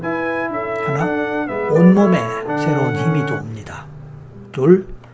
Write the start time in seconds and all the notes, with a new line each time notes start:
0.00 E4 B4 G#5
0.50 C#4 A4 E5
0.99 D4 F#5
1.46 G#3 B3 B4 E5
1.74 D5
1.95 A3 E4 A4 C#5
2.46 D3 D4 F#5
2.94 C#4